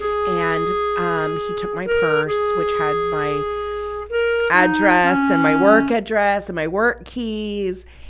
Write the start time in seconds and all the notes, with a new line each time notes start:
0.00 G#4
1.85 A#4
2.25 G#4
4.09 A#4
4.53 D#4
5.02 C#4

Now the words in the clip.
and um, he took my purse, which had my address and my work address and my work keys